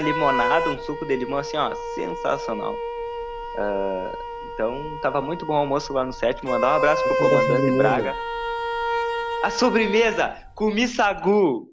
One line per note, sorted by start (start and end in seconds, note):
0.00 0.76 B4
0.76 6.46 A#4
6.46 7.97 C5
7.99 10.27 A#4